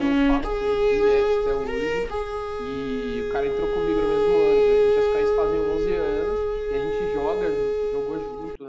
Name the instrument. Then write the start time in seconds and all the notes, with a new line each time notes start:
viola
0.00 C#4
0.43 G#4
1.67 A#4
2.09 G#4